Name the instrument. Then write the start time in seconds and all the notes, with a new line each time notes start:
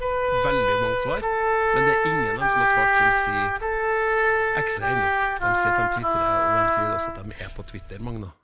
oboe
0.00 B4
1.21 A4
2.39 G4
3.60 A4
4.80 G4
5.40 F4
6.02 E4